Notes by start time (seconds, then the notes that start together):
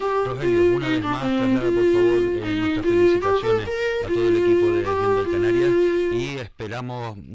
0.00 G4
0.42 F4
0.81 D#4
1.02 D4
1.19 C4
1.60 F4
2.42 D#4
2.83 F4
3.21 G4
3.42 A4
3.66 A#4
4.08 F4
4.84 G4
5.24 F4